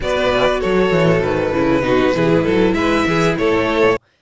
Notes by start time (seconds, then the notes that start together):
0.01 B3 F#4 B4 D5
0.60 F#3 A4 C#5
0.90 E3
1.21 D#3 B4
1.52 C#3 E4
1.82 B2 D#4 F#4
2.14 E3 E4 G#4
2.44 F#3 A4
2.73 G#3 B4 E5
3.06 E3 G#4
3.38 A3 A4 C#5